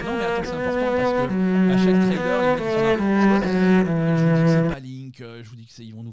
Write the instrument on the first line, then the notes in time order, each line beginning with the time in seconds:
cello
0.00 A#3
0.45 B3
1.28 F#3
2.15 B3
2.58 A3
2.98 G3
3.44 F#3
3.85 E3